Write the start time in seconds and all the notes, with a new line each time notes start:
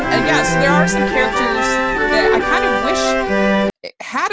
0.00 C3 E4 C5 G5
0.24 D3 F4
0.47 E3 G4
0.67 F3
0.89 G3 B4
1.10 A3 C5 A5
1.31 B3 D5 A#5
1.51 C4 E5 A5
1.96 D4 F#4 A4
2.08 D5
2.18 A4
2.30 C4
2.38 B3 G4 D5 G5
2.81 C4 E5
3.06 C5
3.26 G3 B4 D5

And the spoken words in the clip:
Uh, yeah, so there are some characters that I kind of wish had